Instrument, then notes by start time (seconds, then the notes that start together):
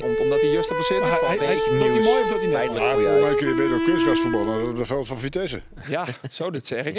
violin
0.00 A4
0.68 B4
1.36 A4
2.77 G#4
3.44 E4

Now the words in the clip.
komt omdat hij juist Maar uitvalt. hij- hij- doet hij mooi of doet hij net mooi volgens mij kun je beter op kunstgras voetballen dan op het veld van Vitesse. Ja, zo dat zeg ik.